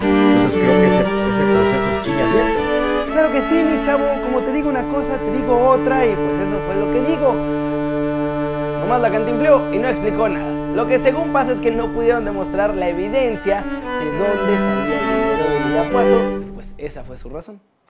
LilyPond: <<
  \new Staff \with { instrumentName = "violin" } { \time 4/4 \tempo 4 = 117 g'4 d''2 e''4 | cis''4 d''4 e''2~ | e''4 fis''2.~ | fis''1~ |
fis''1~ | fis''1~ | fis''1 | e''2 fis''4 b'4 | }
  \new Staff \with { instrumentName = "violin" } { \time 4/4 d'4 a'4 ais'2 | a'4. gis'8 a'2~ | a'1~ | a'1~ |
a'1~ | a'1~ | a'2. b'4~ | b'4 a'2 g'4 | }
  \new Staff \with { instrumentName = "viola" } { \time 4/4 ais4 d'4 g'2 | e'4 d'4 cis'2~ | cis'4 d'2.~ | d'1~ |
d'1~ | d'1~ | d'1~ | d'4 cis'4 d'2 | }
  \new Staff \with { instrumentName = "cello" } { \time 4/4 g4 fis4 g2 | a4 b4 a2~ | a4 d2.~ | d1~ |
d1~ | d1~ | d2 d'8 cis'8 b8 a8 | g4 a4 d4 g4 | }
>>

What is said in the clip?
Entonces creo que ese, ese proceso sigue abierto, ¿no? Claro que sí, mi chavo, como te digo una cosa, te digo otra y pues eso fue lo que digo. Nomás la cantinfleó y no explicó nada. Lo que según pasa es que no pudieron demostrar la evidencia de dónde salía el dinero del Irapuato y pues esa fue su razón.